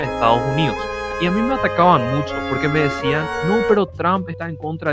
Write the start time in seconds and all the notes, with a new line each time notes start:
0.00 C4 D#4 G#4 G#5
0.75 G#3 G#4 C5
1.54 D#5
2.24 C#4 C#5 F5
3.00 A#3 A#4 F#5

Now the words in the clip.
de Estados Unidos. Y a mí me atacaban mucho porque me decían, no, pero Trump está en contra,